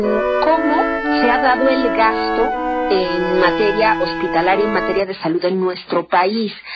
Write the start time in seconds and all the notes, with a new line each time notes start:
0.00 B3 F#4 B4 D5
0.48 C#4 E4 A4 E5
1.00 D4 F#5
1.48 C#4 E4 E5
2.00 A3 C#5 F#5
2.50 B3 D#4 B4
3.01 E3 E4 G#5
4.49 A3 C#5 E5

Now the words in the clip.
cómo se ha dado el gasto en materia hospitalaria, en materia de salud en nuestro país.